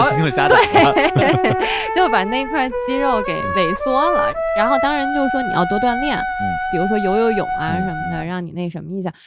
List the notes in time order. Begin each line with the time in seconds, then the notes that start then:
0.00 G#4
0.27 F#4
0.52 G#4
1.06 F#4
1.60 A4
2.70 B4
3.24 C#5
3.79 D5
4.34 E5
4.86 F#5